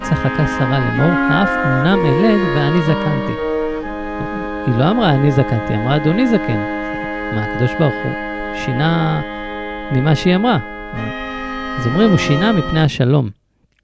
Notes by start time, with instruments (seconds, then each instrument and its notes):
0.00 bassoon G#3, viola C4, oboe D#4 G#4
0.93 viola C#4, bassoon C#4, oboe F4
1.39 bassoon C4, viola D#4
1.88 bassoon A#3, viola F4, oboe A#4 C#5
2.39 bassoon G#3
2.83 bassoon G3, viola D#4
3.35 bassoon D#3
3.81 bassoon G#3, oboe G#4 C5
10.93 viola C4, oboe D#5
11.89 bassoon F3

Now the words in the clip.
צחקה שרה לאמור, האף אמנם אלד ואני זקנתי. כלומר, היא לא אמרה אני זקנתי, היא אמרה אדוני זקן. מה, הקדוש ברוך הוא שינה ממה שהיא אמרה. אז אומרים, הוא שינה מפני השלום.